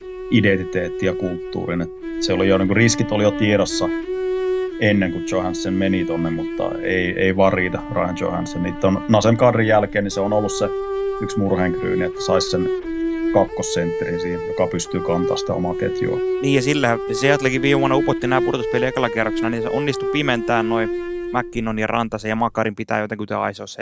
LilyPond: \new Staff \with { instrumentName = "viola" } { \time 4/4 \tempo 4 = 89 fis'2. e'4 | d'4. e'8 fis'4 e'4~ | e'2. d'4~ | d'2. g'4~ |
g'4 fis'4 g'8 fis'8 e'4 | a'2 g'4 fis'4~ | fis'4 g'4 e'4 f'8 a'8 | ais'8 e'8 a'8 g'8 f'2 | }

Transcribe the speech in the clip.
identiteettiin ja kulttuuriin. Et se oli jo, niin riskit oli jo tiedossa ennen kuin Johansson meni tonne, mutta ei, ei vaan riitä Ryan Johansson. Niitä on Nasem Kadrin jälkeen, niin se on ollut se yksi murheenkryyni, että saisi sen kakkosentterin siinä, joka pystyy kantaa sitä omaa ketjua. Niin ja sillä Seattlekin viime vuonna upotti nämä pudotuspeli ekalla kierroksena, niin se onnistui pimentään noin McKinnon ja Rantasen ja Makarin pitää jotenkin aisossa.